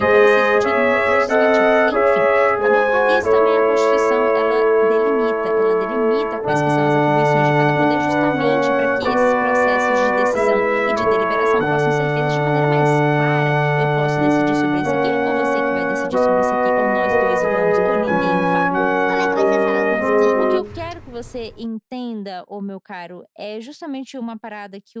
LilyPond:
<<
  \new Staff \with { instrumentName = "trumpet" } { \time 4/4 \tempo 4 = 93 dis''4 e''4 fis''4 e''4 | gis''4 cis''2.~ | cis''2 fis''2~ | fis''2 d''2 |
e''4 cis''4 fis''2~ | fis''1~ | fis''4 dis''2. | gis''4 fis''4 dis''2 | }
  \new Staff \with { instrumentName = "horn" } { \time 4/4 c''4 cis''4 dis''4 cis''4 | c''4 cis''2 a'4~ | a'1~ | a'8 b'8 cis''4 b'2~ |
b'4 a'2.~ | a'2. cis''4~ | cis''4 b'2.~ | b'4 ais'2 gis'8 fis'8 | }
  \new Staff \with { instrumentName = "trombone" } { \time 4/4 gis'2 a'4 gis'4~ | gis'8 fis'8 e'2.~ | e'2 d'2~ | d'4 cis'4 fis'2 |
e'2 d'2~ | d'2. cis'4~ | cis'4 fis'2 gis'4 | cis'2. c'4 | }
  \new Staff \with { instrumentName = "tuba" } { \time 4/4 gis4 cis'4 c'4 cis'4 | gis4 a2.~ | a2 d2 | d'4 ais4 b2 |
gis4 a4 d2~ | d2 d'4 ais4~ | ais4 b4. ais8 gis8 fis8 | f4 fis4 g4 gis4 | }
>>